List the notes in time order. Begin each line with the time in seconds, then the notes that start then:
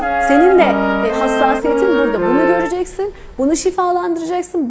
0.00 C#4 G#4 F5
0.53 G3 A#4 D#5
1.08 A3 C4 C5
1.60 A#3 C#4 A#4 C#5
1.90 D#4
2.13 F3 F4 C5
2.21 A4